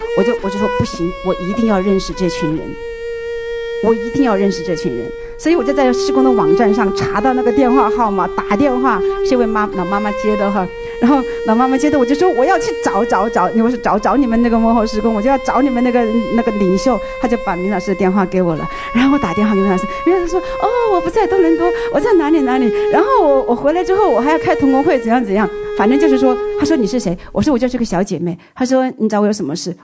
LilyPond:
\new Staff \with { instrumentName = "viola" } { \time 4/4 \tempo 4 = 71 ais'8 b'8 cis''4. b'8 ais'4~ | ais'2~ ais'8 g'4.~ | g'8 gis'4 g'2 c''8~ | c''8 ais'2.~ ais'8~ |
ais'8 c''2.~ c''8~ | c''2 cis''2 | c''4 ais'4 gis'2 | ais'2 gis'2 | }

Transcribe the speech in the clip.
我就我就说不行，我一定要认识这群人。我一定要认识这群人，所以我就在施工的网站上查到那个电话号码，打电话是一位妈老妈妈接的哈，然后老妈妈接的，我就说我要去找找找，你我说找找你们那个幕后施工，我就要找你们那个那个领袖，他就把明老师的电话给我了， 然后我打电话给明老师，明老师说哦，我不在多伦多，我在哪里哪里，然后我我回来之后我还要开同工会，怎样怎样，反正就是说，他说你是谁？我说我就是个小姐妹，他说你找我有什么事？